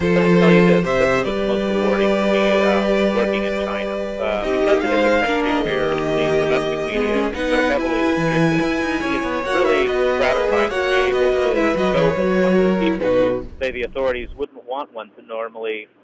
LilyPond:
<<
  \new Staff \with { instrumentName = "violin" } { \time 4/4 \tempo 4 = 143 c''2 e''4 d''4~ | d''1~ | d''2~ d''8 dis''4 f''8~ | f''4 dis''2.~ |
dis''4. fis''4 gis''4.~ | gis''2~ gis''8 fis''8 e''8 dis''8~ | dis''4 e''8 fis''4 dis''4 e''8 | dis''8 cis''2~ cis''8 b'4 | }
  \new Staff \with { instrumentName = "violin" } { \time 4/4 a'2 c''4 b'4~ | b'1~ | b'2~ b'8 g'4 c''8~ | c''8 ais'4 g'2~ g'8~ |
g'8 gis'4 b'2~ b'8~ | b'4. cis''2 b'8~ | b'4. cis''4 b'4.~ | b'2 ais'4 fis'4 | }
  \new Staff \with { instrumentName = "viola" } { \time 4/4 f'2 g'2~ | g'1~ | g'2~ g'8 dis'4.~ | dis'8 d'4 ais2~ ais8~ |
ais8 b8 cis'8 dis'4 e'4.~ | e'2~ e'8 fis'4.~ | fis'8 gis'4 fis'2 e'8 | fis'8 gis'8 fis'4. e'8 dis'4 | }
  \new Staff \with { instrumentName = "cello" } { \time 4/4 f2 c4 g4~ | g1~ | g2~ g8 c'8 ais8 gis8~ | gis8 ais4 dis2~ dis8~ |
dis8 gis4 b4 e'4 e8~ | e8 e'8 dis'8 cis'8 b8 ais4 b8~ | b8 ais8 gis8 ais4 b8 ais8 gis8 | fis8 e8 fis2 b,4 | }
>>